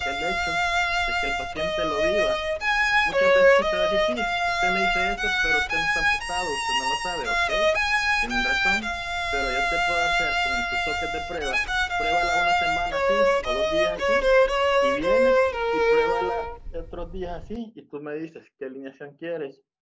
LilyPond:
\new Staff \with { instrumentName = "violin" } { \time 4/4 \tempo 4 = 116 f''2. dis''4~ | dis''4 gis''4 cis''4 dis''4 | f''2 fis''4 gis''4 | ais''2 f''8 dis''8 gis''4 |
g''4 f''2.~ | f''2 fis''16 gis''16 fis''8 f''4~ | f''4 cis''4 dis''4 cis''8 c''8 | cis''4 c''4 ais'2 | }